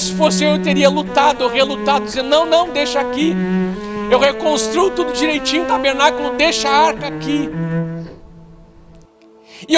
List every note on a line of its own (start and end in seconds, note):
0.00 1.06 F#3
1.06 1.32 B3
1.32 1.59 A#3
1.59 2.13 G#3
2.14 2.66 A#3
2.66 3.19 B3
3.19 3.73 F#3
3.73 4.27 G#3
4.28 4.80 A3
4.80 5.34 B3
5.34 5.88 C4
5.88 6.41 B3
6.43 6.96 A3
6.98 7.51 D#3
7.52 8.06 E3